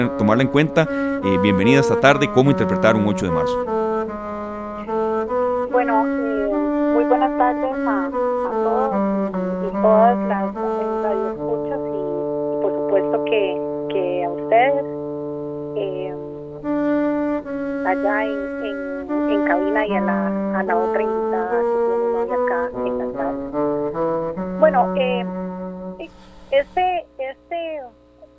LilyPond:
\new Staff \with { instrumentName = "bassoon" } { \time 4/4 \tempo 4 = 74 cis4 cis'8 b8 ais8 gis8 fis4 | b8 a8 gis4 a8 b8 cis'4 | d'4. cis'8 b8 a8 g8 fis8 | g4 a4 d2~ |
d1~ | d8 d'4 cis'2 d'8~ | d'8 g4 a4 ais4 b8 | b,8 cis8 d8 e8 fis2 | }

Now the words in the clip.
tomarla en cuenta. Eh, bienvenida esta tarde. ¿Cómo interpretar un 8 de marzo? Bueno, eh, muy buenas tardes a, todos y, todas las eh, radioescuchas y, por supuesto que, a ustedes eh, allá en, en, cabina y a la, a la otra invitada que tienen hoy acá en la tarde. Bueno, eh, este, este